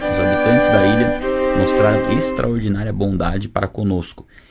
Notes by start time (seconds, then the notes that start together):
0.00 B3 D4 D5 G5
1.19 C4 D#4 G4 C5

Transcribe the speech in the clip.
Os habitantes da ilha mostraram extraordinária bondade para conosco.